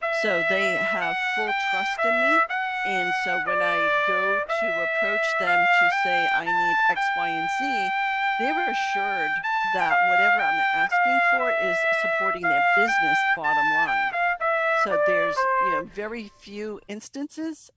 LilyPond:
\new Staff \with { instrumentName = "trumpet" } { \time 4/4 \tempo 4 = 121 e''2 fis''4 g''4 | e''4 fis''2 d''4~ | d''4 e''2 f''4 | g''4 a''4 g''2~ |
g''2. a''8. g''16 | f''4 g''4 f''4 e''4~ | e''4 f''4 g''4 a''4 | g''8 f''8 e''4 d''4 c''4 | }